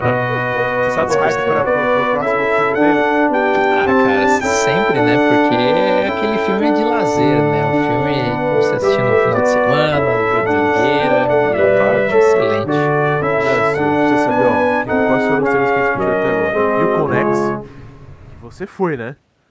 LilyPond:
<<
  \new Staff \with { instrumentName = "trumpet" } { \time 4/4 \tempo 4 = 109 dis''2 cis''4 d''4 | e''4 fis''4 g''4 a''4 | g''4 fis''4 g''2 | fis''1 |
e''4 d''4 e''4 fis''4 | g''8 fis''8 e''2 d''4 | e''4 fis''4 gis''4 fis''4 | f''4 dis''2 cis''4 | }
  \new Staff \with { instrumentName = "horn" } { \time 4/4 b'2 cis''4 b'4 | a'2 g'2 | a'2 b'4 a'4~ | a'2. b'4~ |
b'2 a'2 | d''2 cis''4 a'4~ | a'2 b'4 a'8 gis'8~ | gis'4 ais'4 gis'8 fis'8 f'4 | }
  \new Staff \with { instrumentName = "trombone" } { \time 4/4 fis'1 | e'4 d'2 c'8 d'8 | e'4 d'2 e'4 | d'1 |
g'4 fis'4 e'4 d'4~ | d'4 b'4 a'8 g'8 fis'4 | e'4 d'2 dis'4 | cis'2 c'4 gis4 | }
  \new Staff \with { instrumentName = "tuba" } { \time 4/4 b,4 b4 ais4 b4 | cis'4 d'4 b4 c'4 | cis'4 d'4 b4 cis'4 | d'4 d4 d'8 cis'8 b8 a8 |
g8 a8 b4 cis'4 d'8 cis'8 | b8 a8 g4 a4 d4 | cis'4 d'4 b4 c'4 | cis'4 fis4 gis4 cis4 | }
>>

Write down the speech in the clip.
Você tá no hype pra, pro, pro próximo filme dele? Ah, cara, sempre, né? Porque é aquele filme de lazer, né? O filme pra você assistir no final de semana, Meu Deus. domingueira. E é tarde. excelente. Venâncio, você sabia, ó, o que, quais foram os temas que a gente discutiu até agora? E o Conex, que você foi, né?